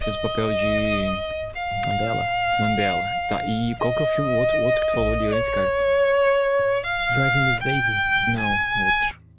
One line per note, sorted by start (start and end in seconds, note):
0.00 1.52 D#5
1.55 3.79 F5
3.79 5.31 D#5
5.31 6.83 C#5
6.84 7.59 F5
7.60 8.36 G5
8.37 9.11 G#5